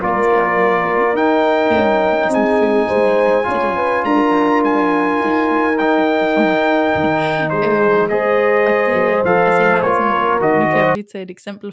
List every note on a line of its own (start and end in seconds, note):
0.00 1.13 A#3
0.00 1.15 F4
0.00 2.31 A#4
0.00 1.16 D5
1.13 1.71 D#4
1.13 3.43 D#4
1.13 2.31 G5
1.74 2.28 C#4
2.28 2.86 C4
2.28 2.87 G#4
2.28 4.04 G#5
2.87 3.46 G#3
2.87 3.45 C5
3.43 4.04 C#4
3.43 5.74 F4
3.43 3.76 C#5
3.76 4.05 B4
4.04 5.20 D4
4.04 7.52 A#4
4.04 4.62 A#5
4.63 5.78 G#5
5.20 6.93 D#4
5.78 8.09 D#4
5.78 7.49 G5
6.94 7.51 D#3
7.49 8.93 G#3
7.49 8.09 G#4
7.49 8.07 C5
8.08 9.24 G#4
8.08 10.08 C5
8.08 9.24 D#5
8.93 9.21 F#3
9.24 9.81 F3
9.24 9.83 A4
9.24 9.81 F5
9.81 10.39 A#3
9.81 10.40 F4
9.81 10.39 C#5
10.08 10.66 A#4
10.39 10.95 D#3
10.39 10.95 F#4
10.39 10.95 D#5
10.70 10.95 C5